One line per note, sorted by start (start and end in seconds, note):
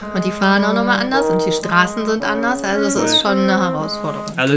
0.01 0.55 G#3
0.55 1.09 G3
1.11 1.61 D#3
1.61 2.15 G#3
2.18 2.71 C#3
2.71 2.97 C#4
2.97 3.24 D#4
3.25 3.78 C4
3.78 4.32 G#3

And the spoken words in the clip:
Und die fahren auch nochmal anders und die Straßen sind anders. Also es Voll. ist schon eine Herausforderung. Also